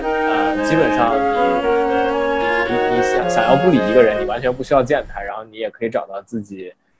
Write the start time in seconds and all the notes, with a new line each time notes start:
0.00 D#4 A#4 G5
0.54 G#3 C5 G#5
1.07 C#4 G#4 F5
1.34 B3
1.60 A#3 A#4 F#5
1.87 C5
2.12 C#5 G#5
2.40 F4
2.67 D#3 F#4 F#5
2.94 C5
3.19 F3 G#4 C#5 F5
3.47 F#3
3.72 G#3 C5 D#5
4.14 F#4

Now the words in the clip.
呃，基本上你，你你你想想要不理一个人，你完全不需要见他，然后你也可以找到自己，